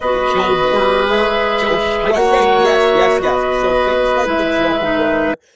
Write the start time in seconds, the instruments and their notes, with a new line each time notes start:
0.00 bassoon B3, clarinet F#4, oboe B4, flute D#5
1.08 bassoon G#3, clarinet G#4, flute E5
2.13 bassoon A#3, clarinet F#4, oboe C#5, flute F#5
2.65 flute E5
3.20 bassoon B3, oboe B4, flute D#5
4.25 bassoon G#3, clarinet E4, flute E5
4.82 clarinet D#4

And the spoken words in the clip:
thing that Joe Burr, Joe right, yeah, yes, yes, yes. So things like the Joe Burr